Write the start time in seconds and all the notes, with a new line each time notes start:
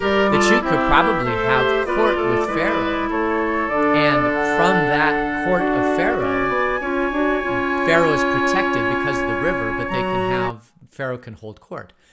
0.00 G3 G4 A#4 D5
0.29 F4 A4
0.60 C4 E4 G4 E5
0.93 B3
1.23 A3 A4 C5
1.55 G4
1.85 B3 F4 B4 D5
2.16 A3 A4
2.47 G#3 E4 B4
3.09 A3 A4 C#5
3.68 D3 D4 D5
4.34 F#5
5.55 D4 F#4
6.17 C#4 D5 G#5
6.48 B3
6.80 C#4 F4 C#5
7.11 D4 F#4
7.43 C#4 F4
9.88 F#3 F#4 A#5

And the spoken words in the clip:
that you could probably have court with Pharaoh. And from that court of Pharaoh, Pharaoh is protected because of the river, but they can have, Pharaoh can hold court.